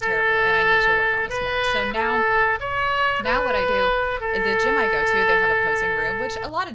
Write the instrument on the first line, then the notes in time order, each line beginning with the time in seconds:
oboe
0.01 A4
1.29 B4
1.94 A4
2.60 C#5
3.24 B4
4.20 A4